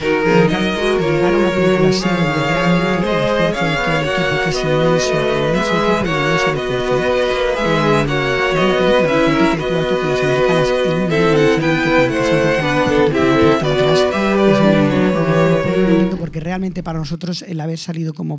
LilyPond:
<<
  \new Staff \with { instrumentName = "violin" } { \time 4/4 \tempo 4 = 119 ais'4 dis''4 cis''2 | f''2 dis''4 f''4 | fis''4 dis''2 e''4 | fis''4 dis''2 e''4 |
fis''4 dis''4 e''4 dis''4~ | dis''2 e''8 fis''8 g''4 | fis''2 e''4 d''4 | e''8 d''4 cis''2~ cis''8 | }
  \new Staff \with { instrumentName = "violin" } { \time 4/4 fis'8 gis'8 ais'2. | cis''2 c''4 cis''4~ | cis''4 b'2. | cis''4 b'2. |
cis''4. b'4 ais'8 b'4~ | b'2 a'4 b'4 | c''4 b'8 a'8 g'8 a'8 b'4~ | b'2. ais'4 | }
  \new Staff \with { instrumentName = "viola" } { \time 4/4 dis'4. fis'8 f'4 fis'4 | gis'1 | fis'2. b16 gis'8. | fis'2. gis'4 |
fis'2 e'4 fis'4~ | fis'2 e'2~ | e'4 d'4 e'4 fis'4 | g'4 d'4 g'4 fis'8 e'8 | }
  \new Staff \with { instrumentName = "cello" } { \time 4/4 dis8 f8 fis8 gis8 ais8 gis8 fis4 | f8 dis8 f8 fis8 gis4 cis'8 b8 | ais4 b4 a4 gis4 | ais4 b4. ais8 gis4 |
ais4 b4 cis'4 b4~ | b2 c'4 b4 | a4 b4 c'4 b4 | g4. fis8 e4 fis4 | }
>>